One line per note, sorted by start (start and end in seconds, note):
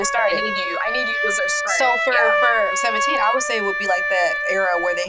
0.00 0.84 C#5
0.84 1.68 D5
1.68 2.10 E5
2.12 2.53 D5
2.53 3.36 C#5
3.36 5.05 D5